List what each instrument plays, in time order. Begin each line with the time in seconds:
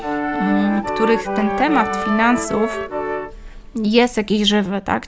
0.00 bassoon D3, clarinet D4, oboe A4, flute F#5
0.44 bassoon D4
0.63 clarinet E4, flute G5
0.81 bassoon D3, clarinet F#4, oboe D5, flute A5
1.14 oboe C#5
1.24 bassoon G3, clarinet G4, oboe B4, flute G5
1.45 oboe C#5
1.63 bassoon F#3, clarinet A4, oboe D5, flute F#5
1.88 bassoon G3
2.04 bassoon A3, flute E5
2.30 clarinet E4
2.47 clarinet A4, oboe C#5
2.71 clarinet G4
2.86 bassoon D3, clarinet F#4, oboe A4, flute D5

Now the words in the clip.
Mm, których ten temat finansów jest jakiś żywy, tak?